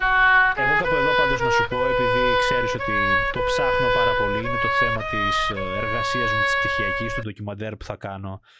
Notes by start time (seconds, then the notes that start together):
0.00 F#4
0.56 G#4
0.83 B4
1.39 A#4
1.70 B4
2.78 C#5
3.34 B4
4.43 C#5
4.98 D#5
5.55 C#5